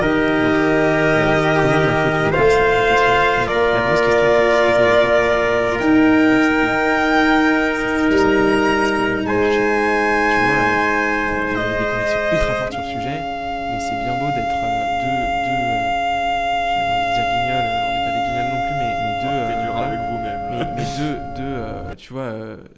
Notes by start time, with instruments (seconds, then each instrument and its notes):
0.00 tuba D#3, cello G4, trumpet A#4, violin D#5
2.31 tuba A3, cello F4, trumpet C5, violin F5
3.47 tuba A#3, trumpet A#4, violin D5
5.79 tuba D#4, cello D#4, violin G5
8.09 tuba G3, violin A#5
9.25 tuba G#3, trumpet C5, violin G#5
11.55 cello G#4, violin D#5
12.68 tuba C#4, trumpet C#5, violin F5